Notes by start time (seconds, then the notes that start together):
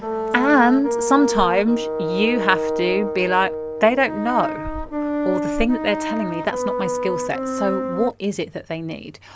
0.00 A3
0.83 A#3
1.64 D#3
4.05 D#4
4.90 D4
5.67 D#4
6.49 B3
7.30 C4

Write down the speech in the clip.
And sometimes you have to be like they don't know or the thing that they're telling me that's not my skill set. So what is it that they need?